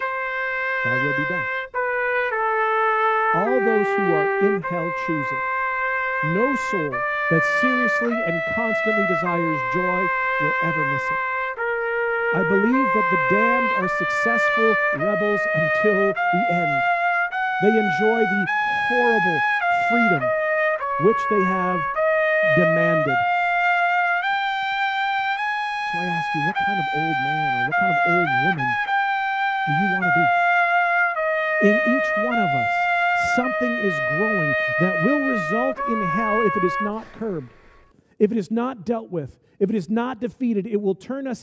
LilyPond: \new Staff \with { instrumentName = "trumpet" } { \time 4/4 \tempo 4 = 52 c''4. b'8 a'4 g'4 | c''2 d''4 e''4 | c''2 ais'4 c''4 | d''4 dis''4 f''4 fis''4 |
gis''4 f''8 dis''8 cis''4 dis''4 | f''4 g''4 gis''4 g''4 | f''8 g''16 gis''16 g''4 f''4 dis''4 | f''4 dis''2 cis''4 | }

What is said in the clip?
Thy will be done. All those who are in hell choose it. No soul that seriously and constantly desires joy will ever miss it. I believe that the damned are successful rebels until the end. They enjoy the horrible freedom which they have demanded. So I ask you, what kind of old man or what kind of old woman do you want to be? In each one of us, something is growing that will result in hell if it is not curbed, if it is not dealt with, if it is not defeated, it will turn us